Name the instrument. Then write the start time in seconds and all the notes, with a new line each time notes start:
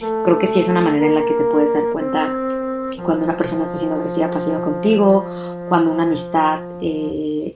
bassoon
0.00 A3
0.98 A#3
1.98 C4
2.97 F3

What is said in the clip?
Creo que sí es una manera en la que te puedes dar cuenta cuando una persona está siendo agresiva pasiva contigo, cuando una amistad eh,